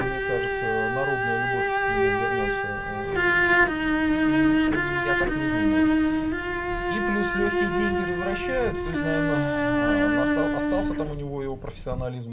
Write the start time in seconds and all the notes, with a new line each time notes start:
0.00 G4
3.16 F4
3.67 D#4
4.74 F4
5.28 D#4
6.32 F4
8.93 D4